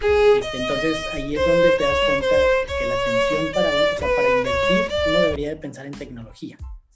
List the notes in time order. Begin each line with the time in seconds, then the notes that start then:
0.01 G#4
0.41 D#5
1.35 C5
1.78 C#5
2.20 C5
2.68 C#5
3.53 D5
4.01 B4
4.44 C#5
4.89 D5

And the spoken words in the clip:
Este, entonces ahí es donde te das cuenta que la atención para, o sea, para invertir uno debería de pensar en tecnología,